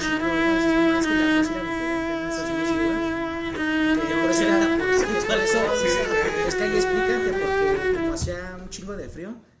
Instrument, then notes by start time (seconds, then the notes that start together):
cello
0.00 D#4
0.20 E4
1.03 D#4
1.44 E4
3.56 D#4
3.97 E4
4.79 F#4
5.03 G#4
5.24 A4
5.67 B4
6.05 A4
6.28 G#4
6.49 F#4
7.34 G4
7.76 F#4
7.95 E4